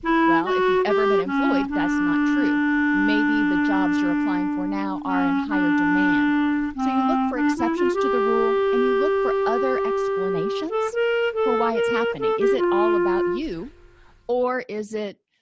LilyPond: \new Staff \with { instrumentName = "clarinet" } { \time 4/4 \tempo 4 = 143 e'4 fis'4 g'4 cis'4 | d'1~ | d'1 | cis'4 d'2. |
c'4. d'8 e'8 f'8 g'4~ | g'1~ | g'4. a'8 ais'4 a'4 | ais'4 a'8 g'8 f'2 | }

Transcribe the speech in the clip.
Well, if you've ever been employed, that's not true. Maybe the jobs you're applying for now are in higher demand. So you look for exceptions to the rule and you look for other explanations for why it's happening is it all about you or is it